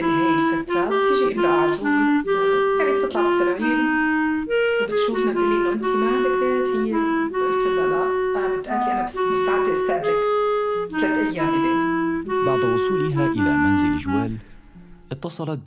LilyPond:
\new Staff \with { instrumentName = "clarinet" } { \time 4/4 \tempo 4 = 135 e'4. f'8 g'4 f'4 | d'4 g'2 f'4 | dis'2 ais'4 gis'8 fis'8 | f'4 fis'2~ fis'8 e'8~ |
e'8 fis'2. b8~ | b8 fis'2 gis'4.~ | gis'8 dis'4 e'2 fis'8~ | fis'4. e'8 d'4. cis'8 | }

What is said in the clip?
بهي الفترة بتيجي امرأة عجوز يعني بتطلع بالسبعين وبتشوفنا بتقلي إنه أنت ما عندك بيت؟ هي قلت لها لا. قامت قالت لي أنا مستعدة أستقبلك. ثلاث أيام ببيتي. بعد وصولها إلى منزل جوال اتصلت